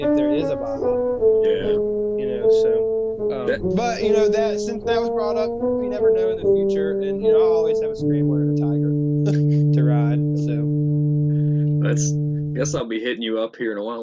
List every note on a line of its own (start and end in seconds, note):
0.01 0.40 D4
0.40 0.80 C#4
0.82 1.19 B3
1.19 1.59 A3
1.63 2.40 G#3
2.40 3.18 A3
3.18 3.58 G#3
3.62 3.99 F#3
3.99 4.79 G#3
4.85 5.60 A#3
5.60 5.98 B3
5.98 6.38 A3
6.42 7.21 G3
7.21 7.98 A3
7.98 12.78 D3